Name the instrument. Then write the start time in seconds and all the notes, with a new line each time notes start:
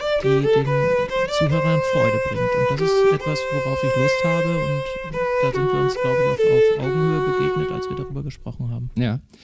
violin
0.00 D5
0.22 G4
0.43 A4
0.66 B4
1.09 C5
1.27 D5
1.50 C5
2.34 B4
2.79 G4
3.19 C5
5.12 B4
5.53 F#4
5.95 B4
6.37 A4
6.83 F#4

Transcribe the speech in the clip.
die den Zuhörern Freude bringt. Und das ist etwas, worauf ich Lust habe. Und äh, da sind wir uns, glaube ich, auf, auf Augenhöhe begegnet, als wir darüber gesprochen haben. Ja,